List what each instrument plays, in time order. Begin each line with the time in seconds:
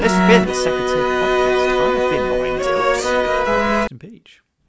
0.00 cello F#3, viola F#4, violin A#4 E5
0.43 cello B3, violin B4 D#5
2.57 cello A#3, violin C#5
3.01 cello B3, violin B4 D#5
3.25 cello A#3
3.45 cello G#3, viola G#4, violin E5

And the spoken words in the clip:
This has been the Second Tier Podcast. I have been Ryan Dilks. i've been justin peach